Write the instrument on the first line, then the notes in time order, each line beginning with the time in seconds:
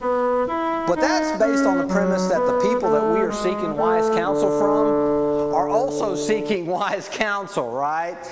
bassoon
0.01 B3
0.47 E4
0.95 D#4
1.39 C#4
1.88 F#3
2.33 B3
2.81 A3
3.27 G#3
3.76 A3
4.22 D3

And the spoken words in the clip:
But that's based on the premise that the people that we are seeking wise counsel from are also seeking wise counsel, right?